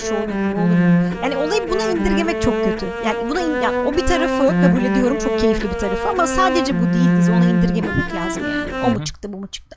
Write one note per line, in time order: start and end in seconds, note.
0.00 0.28 A3
0.30 0.56 G3
0.56 1.12 F3
1.13 1.68 A#3
1.68 1.96 A3
1.97 2.24 G3
2.24 2.78 A3
2.78 3.34 A#3
3.37 3.93 B3
3.94 4.48 C4
4.48 4.76 F3
4.77 5.04 G3
5.04 5.60 A3
5.62 6.17 A#3
6.17 6.70 C4
6.70 7.82 F3
7.86 8.10 F4
8.10 8.38 E4
8.40 8.68 D4
8.70 8.96 C4